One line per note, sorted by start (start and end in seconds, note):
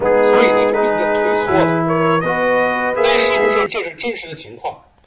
0.00 1.48 G#3
0.00 0.74 B3
0.00 0.74 D#4
0.00 0.73 G#4
0.73 1.46 D#4
0.73 1.85 G#4
0.73 1.84 B4
1.46 2.22 E3
1.46 2.20 E4
1.86 2.22 A#4
1.86 2.20 C#5
2.20 2.96 B3
2.20 2.95 F#4
2.20 3.66 B4
2.20 2.94 D#5
2.95 3.33 A#3
2.95 3.66 G#4
2.95 3.66 E5
3.35 3.66 G#3